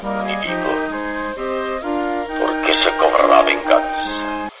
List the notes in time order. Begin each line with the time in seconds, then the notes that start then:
0.00 G3 A#3 A#4 D#5
0.23 G#4
0.44 F3 D#4 G4
0.67 D#3
0.89 G#3 G#4 C5
1.35 C4 G4 C5 D#5
1.81 D4 F4 A#4 F5
2.25 D#4 G5
3.16 D4 F4 G#5
3.61 D#4 G5
4.04 G#3 C5 G#5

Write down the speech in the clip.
ni vivo, porque se cobrará venganza.